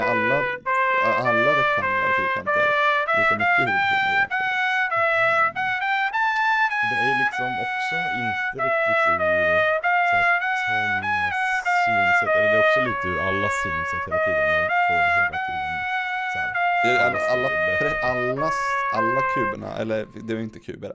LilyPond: \new Staff \with { instrumentName = "trumpet" } { \time 4/4 \tempo 4 = 98 b'4 c''4 d''4 c''4 | d''4 e''8 f''8 g''4 fis''4 | e''4 fis''8 g''8 a''4 gis''4 | fis''2 e''4 dis''4 |
f''4 fis''4 gis''8 fis''8 f''4 | dis''4 cis''2 dis''4 | f''4 fis''2 f''4 | dis''2 cis''4 c''4 | }